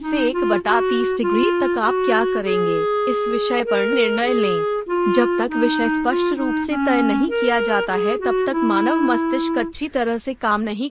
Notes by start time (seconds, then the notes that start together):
0.00 D#4
0.31 F4
0.64 F#4
1.20 F4
1.81 F#4
2.43 G#4
3.64 A#4
4.23 G#4
4.86 F4
5.47 D#4
6.07 F4
6.35 D#4
6.67 C#4
7.28 A#4
7.89 G#4
8.18 F#4
8.50 E4